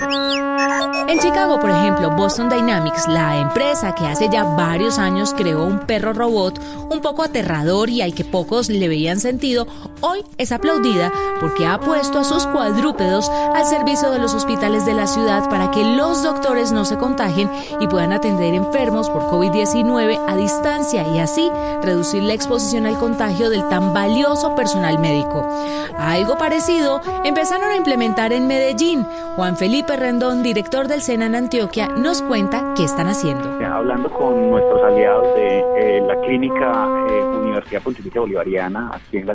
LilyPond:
\new Staff \with { instrumentName = "trombone" } { \time 4/4 \tempo 4 = 51 cis'4 d'4 e'4. d'8 | cis'4 d'2.~ | d'4 g'4 cis'4 d'4 | cis'2. d'4~ |
d'2. cis'4 | d'2 e'4 fis'4 | e'2. cis'4~ | cis'4 b2 c'4 | }